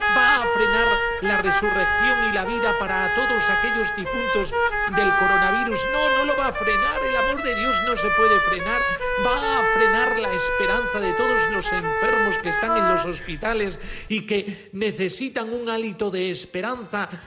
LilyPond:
\new Staff \with { instrumentName = "oboe" } { \time 4/4 \tempo 4 = 147 gis'4 ais'2 gis'8 g'8 | gis'2 ais'4 gis'4~ | gis'2 c''4 ais'8 gis'8 | g'2 c''2 |
d''4 c''4 e''4. d''8~ | d''4 cis''4 b'4 a'4~ | a'4 b'2 a'4~ | a'8 gis'8 a'4. gis'8 e'4 | }